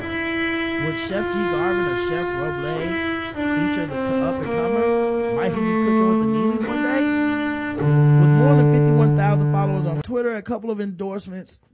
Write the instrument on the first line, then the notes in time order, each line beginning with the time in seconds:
double bass
0.00 E4
1.09 F4
2.79 E4
3.34 D4
3.88 C4
4.44 A#3
5.54 A3
6.67 D4
7.80 D3